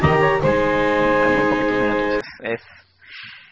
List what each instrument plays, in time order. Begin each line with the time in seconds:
0.00 double bass D#3, viola G4, saxophone D#5, clarinet A#5
0.19 saxophone C#5
0.42 double bass G#3, viola D#4, saxophone C5, clarinet G#5